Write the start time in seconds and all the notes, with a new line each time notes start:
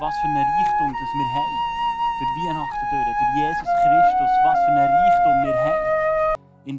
0.00 G#5
0.92 A#5
2.70 G#5
3.65 F5
4.08 F#5
4.53 F5
5.44 D#5